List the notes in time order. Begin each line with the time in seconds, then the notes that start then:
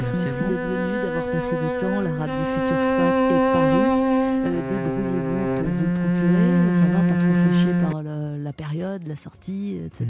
0.00 B3
2.26 C4
4.52 C3
5.63 F3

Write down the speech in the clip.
Merci d'être venu, d'avoir passé du temps. L'Arabe du futur 5 est paru. Euh, Débrouillez-vous pour vous le procurer. Ça va, pas trop fâché par la, la période, la sortie, etc.